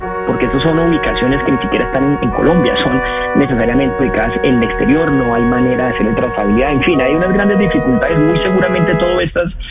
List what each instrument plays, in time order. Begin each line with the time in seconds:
0.00 tuba F#3, trombone F#4, horn A#4, trumpet C#5
2.29 tuba B3, horn B4, trumpet D5
3.43 tuba F#3, horn A#4, trumpet C#5
6.92 tuba B3, horn B4, trumpet D#5
7.50 tuba A#3
8.06 tuba G#3, trombone G#4, trumpet E5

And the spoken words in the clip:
porque esas son ubicaciones que ni siquiera están en, Colombia, son necesariamente ubicadas en el exterior, no hay manera de hacer trazabilidad, en fin, hay unas grandes dificultades, muy seguramente todos estos